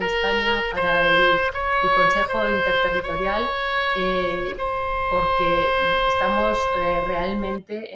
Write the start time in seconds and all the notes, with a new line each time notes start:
0.00 A#4
0.76 C5
1.53 C#5
2.28 C5
3.02 C#5
4.57 C5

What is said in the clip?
España, para el, Consejo Interterritorial, eh, porque estamos realmente